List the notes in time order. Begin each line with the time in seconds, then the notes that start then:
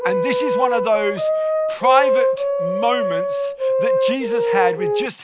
0.00 B4
0.91 C#5
1.16 D#5
1.80 C5
2.36 C#5
3.58 C5
4.20 A#4
4.77 G#4